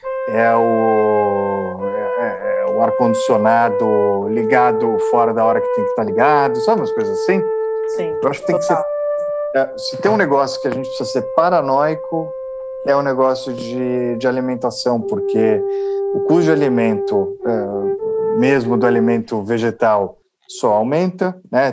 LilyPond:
\new Staff \with { instrumentName = "horn" } { \time 4/4 \tempo 4 = 100 c''2. b'4 | c''2 b'4 a'4~ | a'4 b'4 a'2~ | a'2 d''2 |
c''1~ | c''1~ | c''4 g'2.~ | g'4 fis'8 g'8 a'4 g'4 | }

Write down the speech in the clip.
É o, é, é o ar-condicionado ligado fora da hora que tem que estar tá ligado, sabe umas coisas assim? Sim. Eu acho que tem total. que ser. É, se tem um negócio que a gente precisa ser paranoico, é o um negócio de, de alimentação, porque o custo de alimento, é, mesmo do alimento vegetal, só aumenta, né?